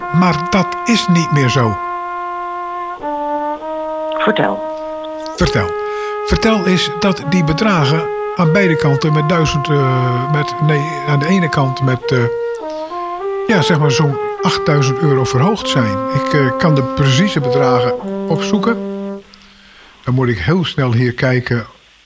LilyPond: \new Staff \with { instrumentName = "trombone" } { \time 4/4 \tempo 4 = 100 f'1~ | f'4 d'4 dis'2~ | dis'4 gis'2. | cis'4 gis'4 ais'4 f'4~ |
f'1 | ais'4 dis'8 f'8 g'8 a'8 ais'8 gis'8 | g'2 c'2~ | c'4 b4 g2 | }